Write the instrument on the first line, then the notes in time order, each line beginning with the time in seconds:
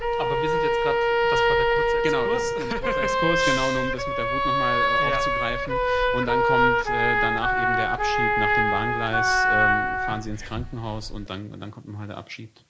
oboe
0.00 A#4
2.82 C5
3.97 C#5
5.68 B4
6.27 A#4
6.85 G#4
7.41 F#4
7.97 G#4
9.10 F#4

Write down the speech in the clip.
Aber wir sind jetzt gerade, das war der kurze Exkurs. Genau, das ist ein kurzer Exkurs, genau, nur um das mit der Wut nochmal äh, Ja. aufzugreifen. Und dann kommt äh, danach eben der Abschied nach dem Bahngleis, ähm, fahren sie ins Krankenhaus und dann, dann kommt nochmal der Abschied.